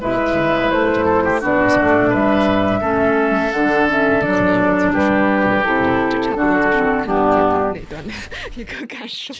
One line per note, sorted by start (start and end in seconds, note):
0.00 0.71 G#3
0.00 1.40 E4
0.00 1.05 B4
0.00 0.70 E5
0.70 1.42 A3
0.70 1.40 C5
1.05 1.22 A4
1.24 1.40 G4
1.40 1.77 B3
1.40 2.81 D4
1.40 2.09 F#4
1.40 2.13 D5
1.80 2.14 A3
2.09 2.81 G3
2.09 2.80 B4
2.09 3.51 E5
2.80 3.51 A3
2.80 3.52 C#4
2.80 4.92 A4
3.51 4.23 D3
3.51 3.87 D4
3.51 3.86 F#5
3.87 4.21 C#4
3.87 4.21 E5
4.21 4.94 F#3
4.21 5.62 D4
4.21 4.92 D5
4.92 5.65 G3
4.92 6.34 G4
4.92 5.64 B4
5.64 6.35 C3
5.64 6.33 E4
5.64 7.05 A4
6.33 7.05 D3
6.33 6.69 D4
6.33 7.06 F#4
6.72 7.04 C4
7.04 7.77 G2
7.04 7.75 B3
7.04 7.77 D4
7.04 7.77 G4